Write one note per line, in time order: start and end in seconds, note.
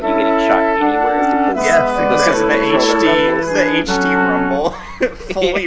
0.00 0.78 C#4
0.00 0.76 E4
0.00 1.55 A4
0.00 0.77 E5
0.76 1.15 D4
0.76 1.55 D4
0.76 1.54 F#5
1.16 1.54 C#4
1.54 2.30 G#3
1.54 2.30 B3
1.54 2.68 B4
1.54 1.92 E5
1.95 2.32 D5
2.30 3.07 A3
2.30 3.46 E4
2.30 3.04 C#5
2.68 3.45 A4
3.04 3.86 E3
3.04 3.81 B4
3.46 3.85 D4
3.46 3.84 G#4
3.85 4.63 F#3
3.85 4.62 C#4
3.85 4.63 F#4
3.85 4.63 A4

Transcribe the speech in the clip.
you getting shot anywhere because Yes, the because of the HD, rumbles. the HD rumble, fully